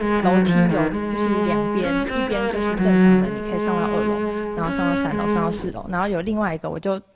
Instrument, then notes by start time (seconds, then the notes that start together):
cello
0.00 G#3
0.23 F#3
0.47 F3
0.69 D#3
0.92 G#3
1.83 C#4
2.09 C4
2.31 A#3
2.54 G#3
2.78 F#3
3.23 G#3
4.67 C#4
5.10 G#3